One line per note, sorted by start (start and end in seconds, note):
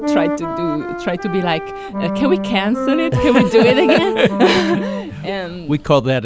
0.00 0.39 D4
0.40 0.78 E4
0.78 1.16 F4
1.16 1.92 G4
1.92 2.70 G3
2.72 3.11 C4
3.12 3.49 B3
3.49 4.27 A3
4.27 5.05 G3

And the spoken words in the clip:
try to do try to be like, uh, "Can we cancel it? Can we do it again?" and We call that